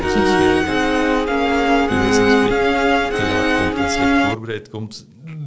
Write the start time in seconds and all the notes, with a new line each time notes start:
0.00 D#4 F#4 A#4 F#5
0.65 C4 D#4 G#4
1.27 A#3 C#4 F5
1.87 G#3 C4 F#5
2.48 C#4 F5
3.10 C4 D#4 F#5
3.72 C#4 F5